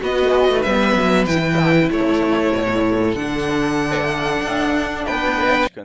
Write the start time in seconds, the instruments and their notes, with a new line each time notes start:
0.00 cello B3, viola F#4, violin B4 D#5
0.48 cello A3
0.62 cello G3, viola B3, violin E5
0.94 cello F#3
1.26 cello E3, viola E4, violin G5
1.91 cello A3, violin A4 C#5
2.53 cello A2
3.15 cello D3, viola D4, violin F#5
4.42 cello D4
5.06 cello B3, violin B4 G5